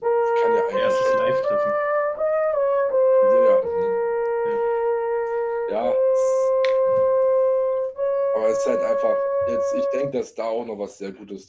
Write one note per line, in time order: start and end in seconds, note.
0.02 0.71 A#4
0.71 1.43 C5
1.43 2.15 D5
2.17 2.53 D#5
2.53 2.89 C#5
2.90 3.63 C5
3.63 5.80 A#4
5.80 7.95 C5
7.95 10.12 C#5